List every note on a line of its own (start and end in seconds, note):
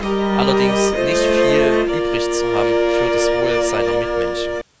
0.00 0.92 G3
0.00 0.94 G4
0.00 0.94 A#4
0.00 1.85 D#5
0.94 1.86 A3
0.94 4.61 F4
0.94 1.87 C5
1.86 4.61 A#3
1.86 4.61 A#4
1.86 4.61 D5